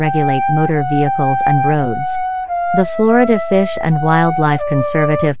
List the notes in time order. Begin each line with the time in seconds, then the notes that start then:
0.00 G5
0.73 F#5
1.05 G5
1.76 F#5
2.47 F5
2.81 E5
3.89 F#5
4.58 D5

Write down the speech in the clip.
regulate motor vehicles and roads. The Florida Fish and Wildlife Conservative